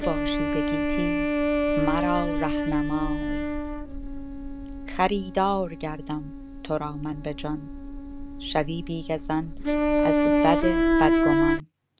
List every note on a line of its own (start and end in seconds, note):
0.00 3.84 D4
3.84 9.65 C#4
9.65 10.61 D4
10.61 11.58 E4